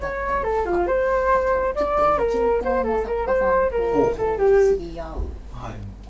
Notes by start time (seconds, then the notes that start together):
0.00 C#5
0.43 A4
0.65 F4
0.86 C5
1.74 D5
2.18 A#4
2.64 C5
2.83 A4
3.07 A#4
3.27 C5
3.71 A#4
4.17 A4
4.37 G4